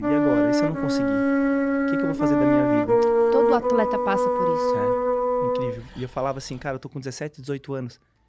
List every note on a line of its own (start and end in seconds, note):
0.00 0.71 D4
0.72 2.15 C#4
2.18 2.86 D4
2.86 3.58 A#3
3.60 5.75 B3